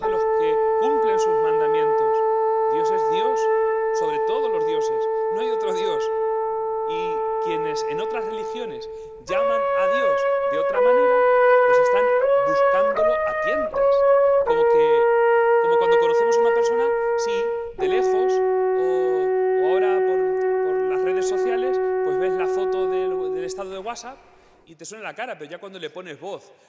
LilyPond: \new Staff \with { instrumentName = "horn" } { \time 4/4 \tempo 4 = 81 a'1~ | a'1~ | a'1~ | a'8 cis''2 b'4.~ |
b'8 cis''4 dis''4 cis''4 ais'8~ | ais'1 | fis'1~ | fis'1 | }